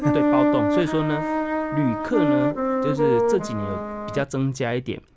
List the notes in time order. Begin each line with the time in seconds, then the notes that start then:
0.00 D4
0.85 D#4
2.11 D4
2.55 C4
2.96 A#3
3.37 G#3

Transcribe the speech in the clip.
对，包栋。所以说呢，旅客呢，就是这几年有比较增加一点。